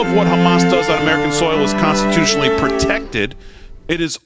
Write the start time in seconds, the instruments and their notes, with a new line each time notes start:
0.00 cello F3, viola C4, violin A4 F5
0.75 cello D3, viola D4
1.52 cello G3, violin B4 E5
2.26 cello A3, viola C#4, violin A4
2.64 violin G4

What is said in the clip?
of what Hamas does on American soil is constitutionally protected, it is